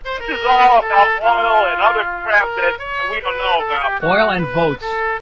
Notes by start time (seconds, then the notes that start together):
0.05 C5
0.20 A#4
0.81 A4
1.21 F4
2.39 A#4
2.78 C#5
3.22 B4
3.58 A4
3.81 G4
4.00 F#4
4.37 B4
4.81 A4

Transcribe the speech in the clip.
this is all about oil and other crap that, that we don't know about. Oil and votes.